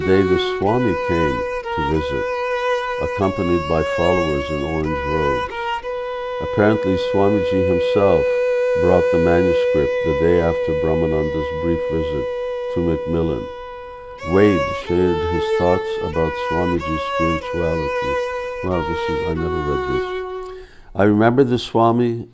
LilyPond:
\new Staff \with { instrumentName = "violin" } { \time 4/4 \tempo 4 = 93 fis'4 b'4. ais'8 b'4~ | b'4 cis''2~ cis''8 b'8~ | b'8 ais'8 b'2.~ | b'1~ |
b'1~ | b'2 cis''4 a'4~ | a'4 b'4 cis''4 b'4~ | b'4 ais'4 fis'2 | }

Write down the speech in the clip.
day the Swami came to visit, accompanied by followers in orange robes. Apparently, Swamiji himself brought the manuscript the day after Brahmananda's brief visit to Macmillan. Wade shared his thoughts about Swamiji's spirituality. Wow, this is, I never read this. I remember the Swami